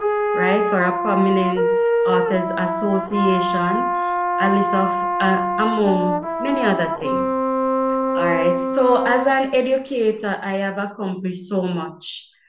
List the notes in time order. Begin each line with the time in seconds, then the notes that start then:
0.00 G#4
0.78 F4
1.55 A#4
2.32 E4
3.11 F4
5.83 D4
6.21 E4
7.00 C4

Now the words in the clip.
right, for a prominent authors association, a list of, uh, among many other things. All right, so as an educator, I have accomplished so much,